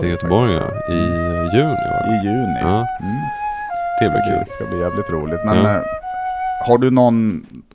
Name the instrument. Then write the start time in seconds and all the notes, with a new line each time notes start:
flute
0.00 C#5
0.73 D#5
1.47 F5
2.23 F#5
3.00 G#5
3.69 F5
4.47 C#5
5.25 D#5
6.00 F#5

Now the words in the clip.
till Göteborg ja. faktiskt, I eh, juni var I det. juni. Ja, Mm. det blir bli, kul. ska bli jävligt roligt. Men Ja. eh, har du någon,